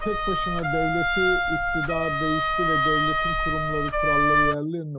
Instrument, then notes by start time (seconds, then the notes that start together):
oboe
0.00 D#5
0.62 F5
1.88 D#5
3.92 D5